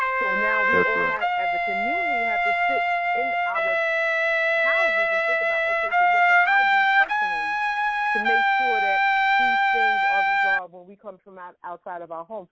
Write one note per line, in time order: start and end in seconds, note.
0.00 1.18 C5
1.20 3.54 F5
3.54 5.89 E5
5.90 6.46 F5
6.46 7.05 G5
7.08 8.24 G#5
8.24 10.59 G5